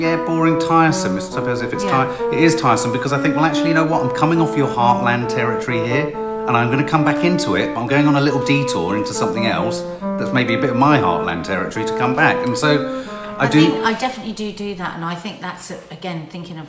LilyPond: \new Staff \with { instrumentName = "bassoon" } { \time 4/4 \tempo 4 = 138 b4 e4 fis4 b,4 | b4 ais4 b4 cis'4 | d'4 b4 a4 g4 | a4 e8 d8 a2 |
d'2 cis'4 b4~ | b4 a8 g8 f4 g4 | c'4 a4 gis4 a4 | b4 c'4 gis4 a4 | }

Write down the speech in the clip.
Yeah, boring, tiresome. It's as if it's Yeah. ti- it is tiresome because I think, well, actually, you know what? I'm coming off your heartland territory here, and I'm going to come back into it, but I'm going on a little detour into something else that's maybe a bit of my heartland territory to come back. And so, I, I, do. think I definitely do do that, and I think that's again thinking of w- I